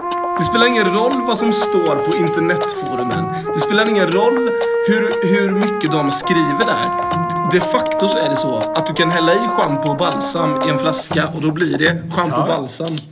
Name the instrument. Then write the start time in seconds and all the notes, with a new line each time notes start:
trombone
0.00 F4
1.38 G#4
2.75 F#4
3.44 G#4
4.11 A#4
5.50 G#4
5.87 F#4
6.22 F4
7.56 D#4
8.96 F4
9.66 D#4
9.99 C#4
10.33 C4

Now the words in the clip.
Det spelar ingen roll vad som står på internetforumen. Det spelar ingen roll hur, hur mycket de skriver där. De facto så är det så att du kan hälla i schampo och balsam i en flaska och då blir det schampo och balsam.